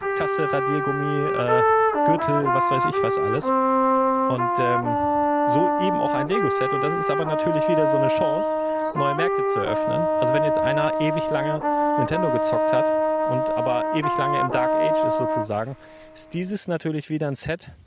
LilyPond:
\new Staff \with { instrumentName = "trombone" } { \time 4/4 \tempo 4 = 124 g'2. a'4 | d'8 e'8 f'4 g'4 c'4~ | c'4 f'4 d'2~ | d'4 g'2 dis'4~ |
dis'2~ dis'8 f'8 g'4 | dis'1 | d'4 dis'2.~ | dis'4 f'4 dis'2 | }